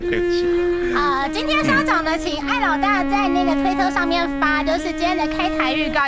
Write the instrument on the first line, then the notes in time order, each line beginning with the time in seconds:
viola
0.02 F4
1.21 D#4
2.39 C#4
4.77 D#4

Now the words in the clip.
对不起。呃，今天稍早呢，请艾老大在那个推特上面发，就是今天的开台预告。